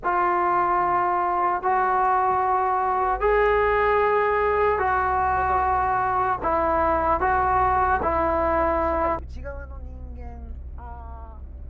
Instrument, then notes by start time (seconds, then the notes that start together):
trombone
0.03 F4
1.62 F#4
3.20 G#4
4.78 F#4
6.43 E4
7.20 F#4
8.02 E4